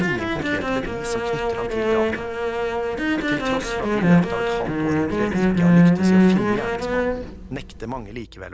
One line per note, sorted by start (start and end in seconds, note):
0.00 0.18 F4
0.18 0.40 E4
0.42 0.61 D4
0.61 0.83 C4
0.85 1.70 A#3
1.70 2.12 A3
2.15 2.97 A#3
2.97 3.19 D#4
3.21 3.40 D4
3.40 3.61 C4
3.63 3.83 A#3
3.83 4.02 G#3
4.02 4.23 F3
4.23 4.65 A#3
4.67 5.09 D#3
5.09 5.31 G#3
5.33 5.55 F#3
5.55 5.97 F3
5.97 6.37 F#3
6.37 6.58 G#3
6.58 6.79 A#3
6.79 7.21 B3